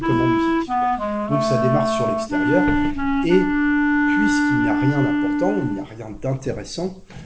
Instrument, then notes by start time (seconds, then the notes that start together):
clarinet
0.01 E4
0.66 B3
0.98 G#3
1.29 A3
2.29 D4
2.94 C#4
3.27 D4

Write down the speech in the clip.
comme en musique. Donc ça démarre sur l'extérieur, et puisqu'il n'y a rien d'important, il n'y a rien d'intéressant,